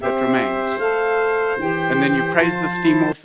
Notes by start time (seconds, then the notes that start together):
0.00 C4 G4 C5 E5
0.78 A3 A4 F5
1.59 E3 G4 G5
2.35 F3 F4 A5
2.79 E4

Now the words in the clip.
that remains. And then you praise the steam off